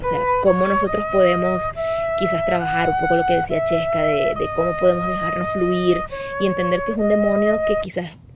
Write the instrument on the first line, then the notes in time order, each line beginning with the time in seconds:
flute
0.02 B4
0.45 C#5
0.85 D#5
1.75 E5
2.58 F#5
3.49 E5
4.34 D#5
6.09 C#5
6.96 D#5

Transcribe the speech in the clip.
o sea, cómo nosotros podemos quizás trabajar un poco lo que decía Chesca, de, de, cómo podemos dejarnos fluir y entender que es un demonio que quizás